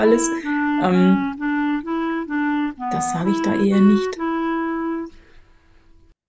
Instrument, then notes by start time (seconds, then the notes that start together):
clarinet
0.00 E4
0.41 D4
0.88 C#4
1.37 D4
1.83 E4
2.26 D4
2.77 B3
3.21 E4
3.68 F#4
4.15 E4